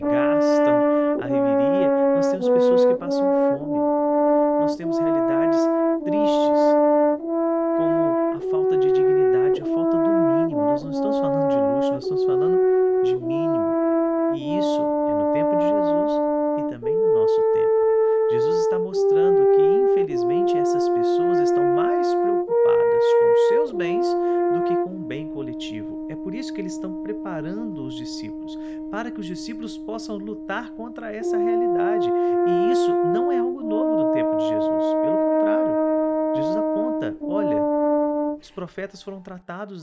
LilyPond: \new Staff \with { instrumentName = "horn" } { \time 4/4 \tempo 4 = 50 d'4 cis'4 b8 cis'8 d'4 | e'4 d'4 e'4 fis'4 | e'8. d'16 cis'4 fis'4 e'4 | d'2 a'4.~ a'16 g'16~ |
g'8. f'2 ais'4 f'16~ | f'8. dis'2.~ dis'16~ | dis'2 f'2 | dis'2. d'4 | }